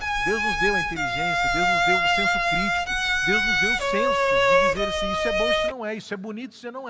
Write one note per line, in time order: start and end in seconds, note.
0.00 0.95 G#5
0.95 2.86 F5
2.86 3.79 F#5
3.79 4.74 C#5
4.76 5.71 D#5